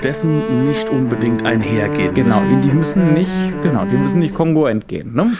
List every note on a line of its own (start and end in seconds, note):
0.00 1.05 A3
1.05 1.60 A2
1.63 2.13 D3
2.13 2.68 G3
2.72 2.95 D3
2.95 3.23 E3
3.26 3.52 F#3
3.52 3.77 D3
3.77 4.31 G3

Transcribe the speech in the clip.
dessen nicht unbedingt einhergehen genau, müssen. Genau, die müssen nicht, genau, die müssen nicht kongruent gehen, ne?